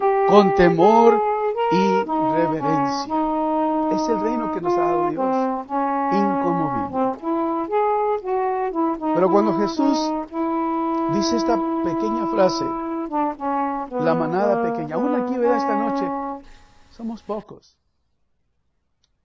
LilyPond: \new Staff \with { instrumentName = "saxophone" } { \time 4/4 \tempo 4 = 117 g'4. gis'4. ais'4 | dis'4 cis'4 dis'2~ | dis'4 f'4 c'4 cis'4~ | cis'4. c'8 e'4 gis'4 |
fis'4 e'8 dis'8 e'4 dis'4 | e'1~ | e'4. d'8 cis'4 b4 | ais4 b4 cis'2 | }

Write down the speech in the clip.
con temor y reverencia. Es el reino que nos ha dado Dios, inconmovible. Pero cuando Jesús dice esta pequeña frase, la manada pequeña, aún aquí, ¿verdad? Esta noche, somos pocos.